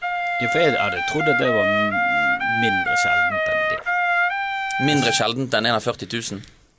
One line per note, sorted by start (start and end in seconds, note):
0.01 0.96 F5
0.96 1.19 G5
1.19 1.43 F5
1.44 1.91 D#5
1.91 2.39 F5
2.39 2.85 G5
2.85 3.31 F5
3.31 3.78 D#5
3.85 4.30 F5
4.30 5.23 G5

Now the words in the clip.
Ja, for jeg hadde trodd at det var mindre sjeldent enn det. Mindre sjeldent enn en av 40 000.